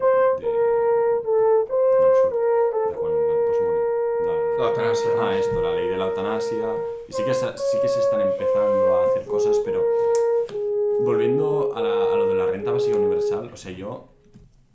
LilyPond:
\new Staff \with { instrumentName = "horn" } { \time 4/4 \tempo 4 = 143 c''4 ais'2 a'4 | c''4. ais'4 a'8 ais'4~ | ais'1~ | ais'1~ |
ais'4 c''4 cis''2 | c''2 gis'4 ais'4~ | ais'4 gis'2. | ais'2 gis'2 | }